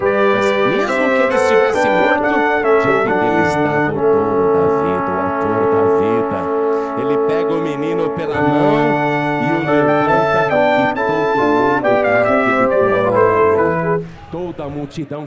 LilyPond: <<
  \new Staff \with { instrumentName = "trumpet" } { \time 4/4 \tempo 4 = 137 d''2 e''4 fis''4 | g''4 fis''4 e''4 fis''4~ | fis''4 e''2.~ | e''1~ |
e''2. fis''4~ | fis''2~ fis''8 g''8 a''4 | g''4 a''2 g''8 f''8 | e''4 d''4 c''4 b'4 | }
  \new Staff \with { instrumentName = "horn" } { \time 4/4 b'2 c''2 | b'4 a'2.~ | a'1~ | a'1~ |
a'1~ | a'2 d''4 e''4 | d''4 a'2 d''4~ | d''8 c''4 b'4 a'4 gis'8 | }
  \new Staff \with { instrumentName = "trombone" } { \time 4/4 g'2. a'4 | d'2 cis'4 d'4~ | d'4 cis'2.~ | cis'1~ |
cis'2. d'4~ | d'2 a'2 | d'4 e'4 f'4 g'4~ | g'4.~ g'16 f'16 e'2 | }
  \new Staff \with { instrumentName = "tuba" } { \time 4/4 g2 c'4 b8 a8 | b8 cis'8 d'4 a8 g8 fis8 e8 | d4 a2.~ | a1~ |
a2. d4~ | d2 d'4 cis'4 | b4 cis'4 d'4 b4 | c'4 g4 a4 e4 | }
>>